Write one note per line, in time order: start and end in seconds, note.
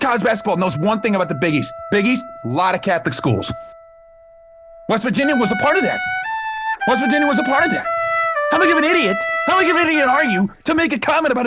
0.00 5.21 E5
5.21 6.23 F#5
6.23 6.76 A5
6.79 7.30 G5
7.30 7.83 F#5
7.84 8.35 E5
8.35 8.84 D5
8.84 9.89 E5
9.92 10.44 F#5